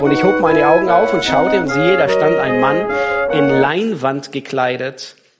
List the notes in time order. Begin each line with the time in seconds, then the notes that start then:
0.00 D#4 F#4 B4 F#5
0.44 E4 G#5
0.84 A#3 C#5 F#5
1.24 C4 D#4 D#5
1.64 C#4 G#4 C#5 F5
2.04 F#3 A#4 D#5
2.45 G#3 G#4 C5
2.88 C#4 C#5 F5
3.08 C5 C#5
3.28 A#3 C#4 F#5
3.48 D#4